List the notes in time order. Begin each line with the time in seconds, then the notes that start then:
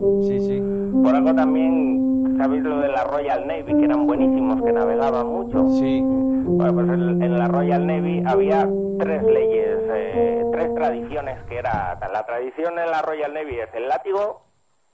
0.00 G3
0.91 C4
2.76 C#4
3.68 D4
4.17 C4
4.59 A#3
5.52 C4
6.45 F3
8.30 G3
9.20 A3
10.13 A#3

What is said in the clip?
Sí, sí. Por algo también, ¿sabéis lo de la Royal Navy? Que eran buenísimos, que navegaban mucho. Sí. Bueno, pues el- en la Royal Navy había tres leyes, eh, tres tradiciones que era... La tradición en la Royal Navy es el látigo,